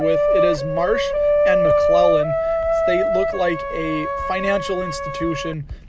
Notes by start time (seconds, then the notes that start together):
0.00 D5
0.57 C#5
1.13 D5
2.22 E5
3.32 C#5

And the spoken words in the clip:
with. It is Marsh and McClellan. They look like a financial institution,